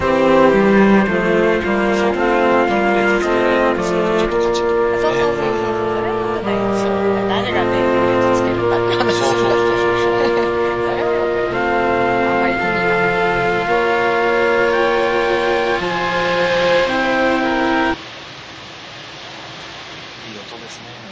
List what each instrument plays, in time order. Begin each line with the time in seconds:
0.00 bassoon E3, cello C4, violin G4, trumpet C5
0.52 cello G3
1.07 bassoon F3, cello A3, violin F4
1.64 bassoon G3, cello A#3
2.14 bassoon A3, cello C4, trumpet F5
2.68 bassoon G3, cello A#3
3.21 bassoon A3, cello C4, trumpet D#5
3.75 bassoon F3, cello A3, trumpet D5
4.29 bassoon A#3, cello A#3
5.35 bassoon A3
6.41 bassoon G3, violin G4, trumpet D#5
7.47 bassoon A3, cello C4, violin F4
8.56 cello A#3, bassoon A#3, trumpet D5
11.00 trumpet D#5
11.49 bassoon A3, cello C4, trumpet F5
12.58 bassoon F3, cello F4, violin A4
13.65 bassoon A#3, violin C#5
14.72 trumpet G5
15.79 bassoon F3, violin C5, trumpet G#5
16.84 bassoon C4, cello E4, trumpet G5
17.42 violin A#4